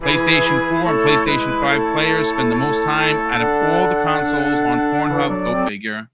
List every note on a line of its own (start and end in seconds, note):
0.00 0.83 E3
0.00 3.38 E4
0.00 0.86 G#4
0.00 0.84 B4
0.84 1.26 A3
0.84 1.27 A4
0.84 1.25 C#5
1.25 1.68 G#3
1.25 1.67 B4
1.25 1.69 B4
1.67 3.36 A3
1.67 5.69 A4
1.67 3.36 C#5
3.36 5.05 D3
3.36 5.50 D4
3.36 5.29 F#5
5.08 5.28 E3
5.28 5.69 F#3
5.28 5.69 D5
5.50 5.69 C4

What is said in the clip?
PlayStation 4 and PlayStation 5 players spend the most time out of all the consoles on Pornhub. Go figure.